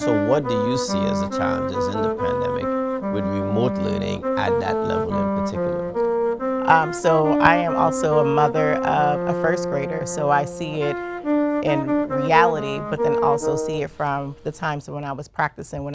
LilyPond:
\new Staff \with { instrumentName = "bassoon" } { \time 4/4 \tempo 4 = 139 d'4 b4 g4 c'4 | b8 a8 b4 c'4 g4~ | g4.~ g16 c'8 ais8 a4 g16~ | g8. f4 ais4 c'4 f'16~ |
f'16 e'8 d'4 c'4 ais4 c'16~ | c'8. f2.~ f16~ | f4 f'4 d'4 dis'8 d'8 | c'8 ais8 gis4 ais4 dis4 | }